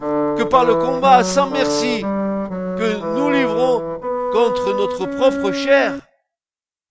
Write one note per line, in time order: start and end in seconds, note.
0.00 0.50 D3
0.50 1.00 E3
1.01 1.49 F#3
1.49 1.99 D3
2.00 2.49 G3
2.49 2.98 F#3
2.98 3.98 E3
4.00 4.99 B3
4.99 5.99 C#4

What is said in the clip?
Que par le combat sans merci que nous livrons contre notre propre chair.